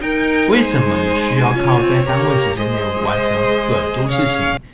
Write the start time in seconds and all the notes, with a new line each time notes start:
0.00 D#4 A#4 G5
0.50 G#3 C5 G#5
1.53 C#4 F4 C#5
1.80 C4
2.05 A#3 G4 A#5
2.56 G#3 G#4 C5 D#5
4.06 C#4 C#5 F5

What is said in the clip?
为什么你需要靠在单位时间内完成很多事情，